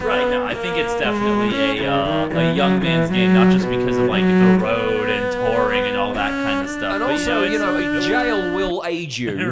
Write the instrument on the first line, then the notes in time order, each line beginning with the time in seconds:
cello
0.00 B3
0.52 A#3
1.03 G#3
1.51 C#4
1.80 C#3
2.05 D#3
2.33 E3
2.56 F#3
2.83 E3
3.09 F#3
3.62 B2
4.11 F#3
4.60 B3
6.17 C#4
6.64 D4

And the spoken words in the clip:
Right. No, I think it's definitely a uh, a young man's game, not just because of like the road and touring and all that kind of stuff. And but, also, you know, it's- we- jail will age you.